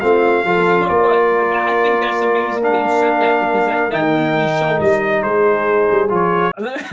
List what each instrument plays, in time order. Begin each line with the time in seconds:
0.00 tuba A3, trombone C4, horn F4, trumpet F5
0.43 tuba F3, trombone F4, horn A4
0.88 tuba A#3, horn A#4, trumpet D5
2.61 trombone D4, trumpet F5
3.90 tuba D#3, trombone D#4, trumpet G5
4.79 tuba G3, trumpet D#5
5.22 tuba G#3, horn G#4, trumpet C5
5.91 tuba G3
6.09 tuba F3, trombone F4, trumpet C#5